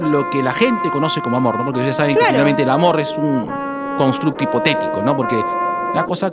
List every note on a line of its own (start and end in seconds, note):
0.01 1.72 F4
1.72 3.46 D#4
3.48 4.35 C#4
4.35 5.21 D#4
5.21 6.08 F4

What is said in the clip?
lo que la gente conoce como amor, ¿no? Porque ustedes saben que finalmente el amor es un constructo hipotético, ¿no? Porque una cosa